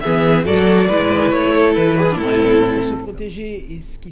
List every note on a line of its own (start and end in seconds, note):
0.00 0.45 E3
0.00 0.45 B3
0.00 0.45 G#4
0.00 0.43 E5
0.45 0.88 F#3
0.45 0.88 F#4
0.45 0.87 A4
0.45 1.30 D5
0.87 1.32 G#3
0.87 2.09 E4
0.87 1.52 B4
1.30 1.75 A3
1.30 1.74 C#5
1.54 1.97 A4
1.74 2.17 E3
1.74 2.17 B4
1.97 2.16 G#4
2.10 2.21 D4
2.10 3.03 E4
2.17 3.04 A2
2.17 3.08 C4
2.17 3.05 A4